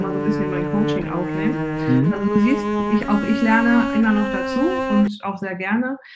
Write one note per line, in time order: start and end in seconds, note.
0.00 1.02 D3
1.02 2.03 D#3
2.03 3.02 G#3
3.02 4.04 C#4
4.04 5.05 C4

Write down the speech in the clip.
mal so ein bisschen in mein Coaching aufnehmen. Mhm. Also du siehst, ich, auch ich lerne immer noch dazu und auch sehr gerne.